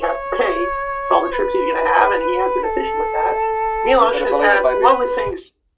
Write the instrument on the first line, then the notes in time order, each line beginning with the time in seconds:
flute
0.00 C#5
1.32 B4
2.62 A4
3.98 B4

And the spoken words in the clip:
has to pay for all the trips he's going to have, and he has been efficient with that. Milos has had lovely things,